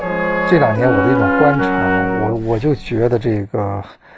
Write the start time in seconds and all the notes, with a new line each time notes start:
0.00 F3 G#3 G#4 C#5
0.74 C#3 C#4 F#4 B4
1.19 F4
1.56 F#3 F#4 A#4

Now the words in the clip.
这两年我的一种观察，我我就觉得这个